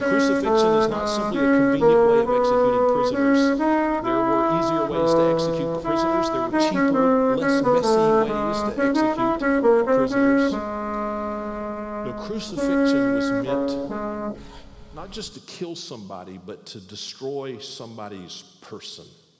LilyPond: \new Staff \with { instrumentName = "bassoon" } { \time 4/4 \tempo 4 = 134 cis'4 a4 gis4 cis'4 | ais4 b2 cis'4 | dis'4 e'2 e4~ | e4 e'4. dis'8 cis'8 c'8~ |
c'8 cis'8 b8 a4 gis4 cis'8 | dis'8 e'8 cis'8 ais8 c'8 cis'4 gis8~ | gis1 | cis'2 cis4 gis4 | }